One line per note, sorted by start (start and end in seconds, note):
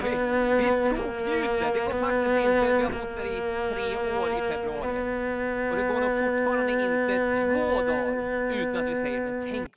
0.00 0.95 B3
0.95 1.91 A#3
1.91 2.88 B3
2.91 4.82 A#3
4.82 9.66 B3